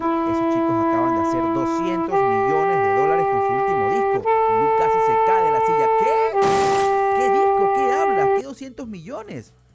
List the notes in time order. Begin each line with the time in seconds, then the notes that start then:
0.00 E4
2.09 G4
4.23 A4
6.30 G4